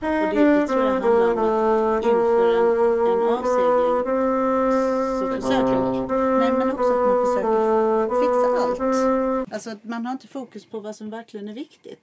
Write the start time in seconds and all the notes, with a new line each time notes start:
0.02 D#4
0.34 D4
0.67 C4
1.01 A#3
1.35 A3
2.02 A#3
3.41 B3
4.04 C4
5.41 C3
6.07 C4
6.76 B3
7.41 A3
8.08 B3
8.78 C4